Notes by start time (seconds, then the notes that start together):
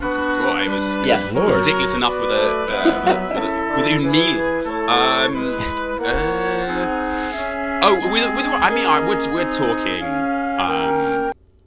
0.00 B3 D4 F#4 B4
0.65 G3 B4
1.33 F#3 F#4 A#4 C#5
2.00 B3 B4 D5
2.34 A3
2.66 G#3 B3 E5
3.02 F#3
3.32 C#3 E4 A4
3.67 D3
4.01 E3 G#4 B4
4.63 A3 A4 C#5
5.34 G#3 B4
5.97 A#3 C#5 F#5
6.66 C4 D#4 G#4
7.32 C#4 E5
7.99 G#3 C4 D#5
8.67 A#3 C#4
9.33 C4 D#4
9.99 C#4 F5
10.66 A#3 A#4 G5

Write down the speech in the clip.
Oh, God, it was Yeah. it was ridiculous enough with a uh, with, a, with, a, with une meal. Um, uh, oh, with with I mean, I, we're we're talking. Um,